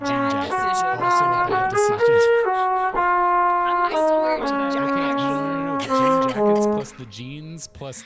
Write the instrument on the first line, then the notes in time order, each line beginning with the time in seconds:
trombone
0.00 C#4
0.50 F#4
1.00 F4
1.51 F#4
1.73 G#4
1.99 A#4
2.45 F#4
2.95 F4
3.91 D#4
4.41 C#4
5.87 C4
6.34 G#3